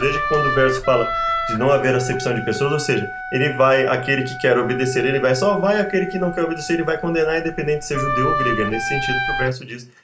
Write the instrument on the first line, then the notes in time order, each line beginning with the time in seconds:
oboe
0.00 D5
0.83 E5
1.58 F#5
7.94 D5
8.71 G5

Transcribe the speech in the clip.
Veja que quando o verso fala de não haver acepção de pessoas, ou seja, ele vai, aquele que quer obedecer, ele vai salvar, e aquele que não quer obedecer, ele vai condenar, independente de ser judeu ou grego. É nesse sentido que o verso diz